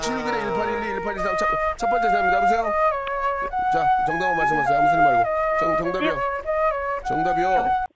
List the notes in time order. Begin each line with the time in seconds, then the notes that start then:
0.01 A#4
1.16 D#5
1.79 F5
2.63 D#5
2.91 C#5
3.50 F#5
4.07 G#5
4.66 F5
5.23 D#5
5.83 C#5
6.44 D#5
6.71 C#5
7.02 F#5